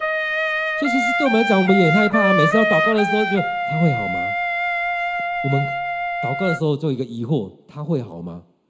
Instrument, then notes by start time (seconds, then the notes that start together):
trumpet
0.00 D#5
0.84 F5
1.25 G5
1.67 F5
2.12 D5
2.51 D#5
2.97 G5
3.36 F5